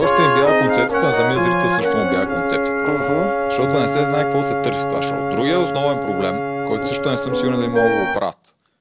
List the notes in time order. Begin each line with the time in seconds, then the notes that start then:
0.00 C#4 F4 G#4 C#5
0.45 C4 D#4 D#5
0.69 F5
0.89 A#3 C#4 C#5 F#5
1.12 D#4
1.35 F3 F4 G#5
1.80 A#3 C#4 F#5
2.02 C4
2.27 C#4 G#4 F5
3.62 C#3
6.81 C#4
7.28 B3
7.72 A#3 A#4 G5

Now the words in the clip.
Още не бяга концепцията, на самия зрител също му бяга концепцията. Мгм. Защото не се знае какво се търси това шоу. Другия основен проблем, който също не съм сигурен дали могат да го оправят.